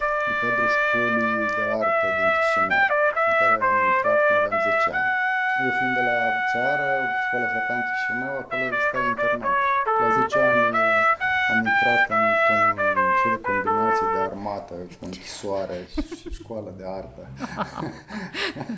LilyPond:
\new Staff \with { instrumentName = "trumpet" } { \time 4/4 \tempo 4 = 134 d''1 | e''2 g''8 d''8 e''4 | c''4 d''4 e''4 fis''4~ | fis''1~ |
fis''2. e''8 d''8 | cis''8 d''8 cis''4 a'4 d''4 | e''4 fis''4 g''4 e''4~ | e''8 d''8 c''4 b'8 a'4. | }